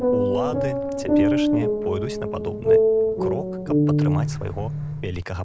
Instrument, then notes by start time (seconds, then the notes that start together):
tuba
0.00 B3
0.53 C#4
1.07 D4
1.59 G#3
2.64 A3
3.17 F#3
3.67 D3